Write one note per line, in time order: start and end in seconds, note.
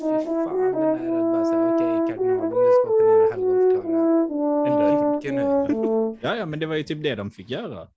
0.00 0.24 D#4
0.25 0.49 E4
0.50 0.73 F#4
0.73 0.97 D#4
0.97 2.15 E4
2.16 2.39 F#4
2.39 2.50 E4
2.51 2.86 B4
2.86 3.33 A4
3.33 3.81 F#4
3.83 4.28 E4
4.28 5.23 D4
5.25 5.68 C#4
5.68 6.16 A3